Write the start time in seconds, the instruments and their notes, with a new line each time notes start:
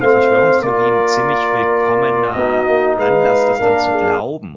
0.00 tuba A3, trombone C4, horn C5, trumpet F5
0.59 tuba A#3, trombone F4, horn A#4, trumpet D5
2.32 tuba B3, trombone D#4, horn F#4, trumpet D#5
2.66 tuba A#3
2.97 tuba G#3, horn B4, trumpet F5
3.58 tuba A#3, trombone D4, horn A#4
3.91 horn G#4